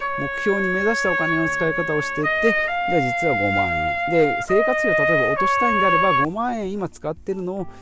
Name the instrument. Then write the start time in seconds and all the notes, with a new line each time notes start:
trumpet
0.00 C#5
2.23 D#5
2.67 F5
4.48 D#5
5.36 C#5